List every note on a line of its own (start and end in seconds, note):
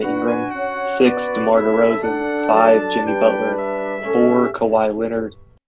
0.00 0.53 D4
0.00 1.53 F#4
0.00 0.51 B4
0.00 0.25 F#5
0.27 0.51 G#5
0.51 1.03 C#4
0.51 1.03 C#5
0.51 1.01 F#5
1.03 1.53 B3
1.03 1.53 B4
1.03 1.53 D5
1.53 2.03 C#4
1.53 2.01 E4
1.53 3.04 A4
1.53 2.03 E5
2.01 4.02 D4
2.01 2.52 D4
2.01 2.53 F#5
2.52 3.03 F#3
2.52 3.06 A5
3.04 4.04 G3
3.04 4.05 B4
3.04 3.56 G5
3.57 4.58 E5
4.03 4.54 A3
4.03 4.54 C#4
4.03 4.31 A4
4.31 4.57 G4